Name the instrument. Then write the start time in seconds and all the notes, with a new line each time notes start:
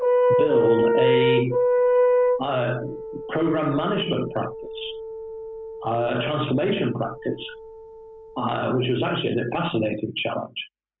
horn
0.00 B4
0.48 A#4
1.50 B4
2.42 A4